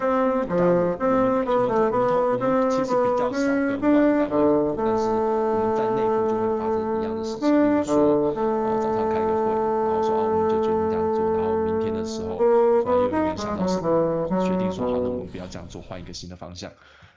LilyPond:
\new Staff \with { instrumentName = "bassoon" } { \time 4/4 \tempo 4 = 126 c'4 f4 c'4 b8 a8 | b4 c'4 b4 cis'4 | d'4 d4 a2~ | a2.~ a8 d'8~ |
d'8 d4 a2~ a8~ | a1~ | a2 ais4 b8 dis'8 | gis8 fis8 e4 fis4 b,4 | }